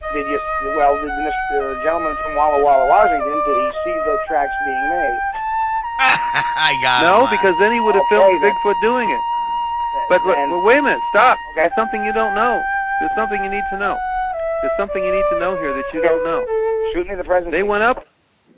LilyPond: \new Staff \with { instrumentName = "flute" } { \time 4/4 \tempo 4 = 113 dis''2 fis''4 dis''4~ | dis''4 f''4 d''4 dis''4 | g''2 a''4 ais''4~ | ais''1~ |
ais''1~ | ais''2 g''2~ | g''2 fis''4 e''4 | d''4 cis''4 b'4 a'4 | }